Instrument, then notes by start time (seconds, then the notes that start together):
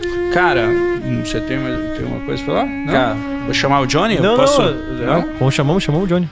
viola
0.00 F4
1.00 D#4
2.04 C#4
4.08 D#4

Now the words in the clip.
Cara, hum, você tem, mais- tem uma coisa pra falar? Não? Cara, Vou chamar o Johnny? Eu não, posso... não, Não? é, Vamos, chamamos, chamamos o Johnny.